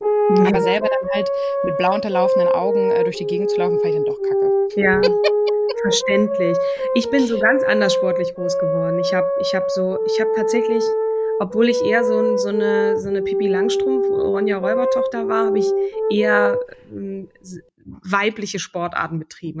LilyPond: \new Staff \with { instrumentName = "horn" } { \time 4/4 \tempo 4 = 115 gis'4 ais'8 c''8 cis''2 | c''4 ais'4 gis'2 | g'4 gis'2 ais'8 c''8 | cis''4 c''8 ais'8 c''2 |
cis''2. a'4~ | a'2 b'2 | a'4 g'2. | c''4 g'4. a'8 b'4 | }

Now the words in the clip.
Ja. Aber selber dann halt mit blau unterlaufenden Augen äh, durch die Gegend zu laufen, fand ich dann doch kacke. Ja, verständlich. Ich bin so ganz anders sportlich groß geworden. Ich habe ich hab so, ich habe tatsächlich, obwohl ich eher so, so eine so eine Pippi Langstrumpf, Ronja Räubertochter war, habe ich eher ähm, weibliche Sportarten betrieben.